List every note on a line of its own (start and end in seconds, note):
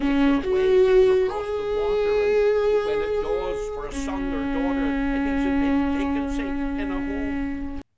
0.00 0.42 C#4
0.43 1.29 F#4
1.29 3.90 G#4
3.92 7.82 C#4